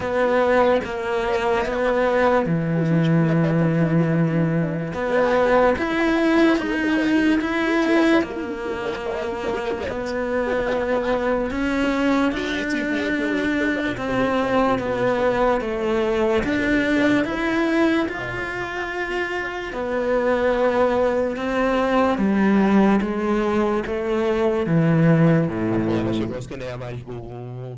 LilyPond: \new Staff \with { instrumentName = "cello" } { \time 4/4 \tempo 4 = 73 b4 ais4 b4 e4~ | e2 b4 e'4 | dis'4 e'4 ais2 | b2 cis'4 d'4~ |
d'4 c'4 b4 a4 | d'4 e'4 f'2 | b2 c'4 g4 | gis4 a4 e4 a,4 | }